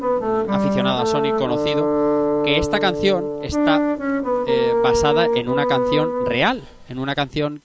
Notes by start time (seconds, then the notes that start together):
0.00 B3
0.20 A3
0.46 G3
0.95 A3
1.43 D3
3.51 D4
3.98 C#4
4.23 B3
4.45 A#3
5.45 B3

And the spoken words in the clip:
mm, aficionado a Sonic conocido que esta canción está eh, basada en una canción real, en una canción